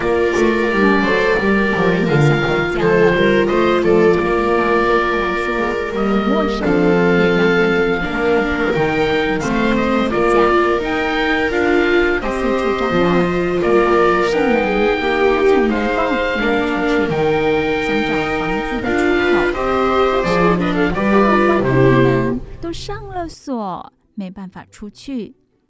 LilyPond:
<<
  \new Staff \with { instrumentName = "oboe" } { \time 4/4 \tempo 4 = 86 d''2. f''4 | c''4 dis''8 d''2~ d''8~ | d''8 dis''4 f''2~ f''8~ | f''8 g''4 f''8 dis''8 d''4 g''8~ |
g''8 f''4 dis''2 d''8~ | d''8 g''2 f''4.~ | f''8 g''2~ g''8 f''4 | dis''4 d''8 dis''16 f''16 d''4 c''4 | }
  \new Staff \with { instrumentName = "viola" } { \time 4/4 ais'4. c''8 ais'2 | a'8 ais'8 c''8 a'8 ais'2~ | ais'4. a'2 ais'8~ | ais'4. c''4 ais'4.~ |
ais'4. c''2 ais'8~ | ais'4 gis'8 g'4 c''4 ais'8~ | ais'2.~ ais'8 b'8 | c''4. b'16 a'16 b'4 g'4 | }
  \new Staff \with { instrumentName = "viola" } { \time 4/4 f'4 g'8 a'8 g'4 f'4~ | f'1~ | f'8 ais4 c'2 d'8~ | d'8 dis'4 c'4 f'4 dis'8~ |
dis'8 f'4 g'4 f'4.~ | f'8 dis'2. d'8~ | d'8 dis'2~ dis'8 f'4 | g'4 gis'8 d'8 g'8 f'8 e'4 | }
  \new Staff \with { instrumentName = "double bass" } { \time 4/4 ais8 a8 g8 fis8 g8 f8 d8 dis8 | f8 g8 a8 f8 ais2 | gis8 g4 f2 ais8~ | ais8 dis4 a4 ais4 dis'8~ |
dis'8 d'4 c'4 f4 ais8~ | ais8 b4 ais4 gis4 ais8~ | ais8 dis4. dis'4 d'4 | c'4 f4 g4 c4 | }
>>